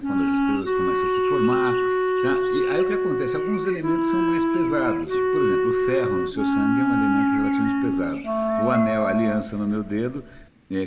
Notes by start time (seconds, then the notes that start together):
0.00 C#4
0.63 F#4
3.80 E4
5.06 F#4
6.32 C#4
8.22 A3